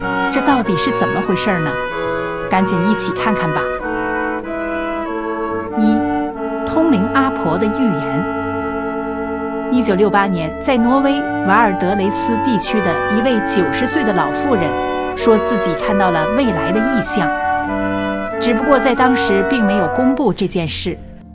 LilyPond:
<<
  \new Staff \with { instrumentName = "flute" } { \time 4/4 \tempo 4 = 95 fis''4 cis''4 dis''4 cis''4~ | cis''4 dis''4 b'4 e''4 | cis''4 fis''4 e''2~ | e''1~ |
e''4 fis''4. g''8 a''4 | g''2 fis''2 | e''4 d''4 e''4 fis''4 | e''2 fis''8 e''8 d''8 e''8 | }
  \new Staff \with { instrumentName = "oboe" } { \time 4/4 ais'8 b'8 cis''4 b'2 | ais'4 b'4 fis'4 b'4 | a'1~ | a'1~ |
a'1 | d''4 a'2 b'4 | cis''4 b'4 a'8 g'8 fis'4 | b'4 a'8 g'8 fis'2 | }
  \new Staff \with { instrumentName = "clarinet" } { \time 4/4 cis'4 fis'2 gis'4 | fis'2 dis'4 e'4~ | e'4 d'4 cis'2~ | cis'1~ |
cis'4 d'2 e'4 | fis'4 e'4 fis'2~ | fis'2 e'4 d'4~ | d'4 cis'2 b4 | }
  \new Staff \with { instrumentName = "bassoon" } { \time 4/4 fis8 gis8 ais4 b4 e4 | fis4 b4 a4 gis4 | a4 d'4 a2~ | a1~ |
a4 d'2 cis'4 | b4 cis'4 d'2 | ais4 b4 cis'4 d'4 | g4 a4 ais4 b4 | }
>>